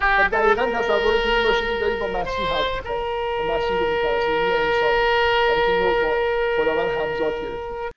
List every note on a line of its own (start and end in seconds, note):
0.00 0.28 G4
0.31 0.56 A4
0.56 2.25 A#4
2.25 2.81 C5
2.84 7.91 A#4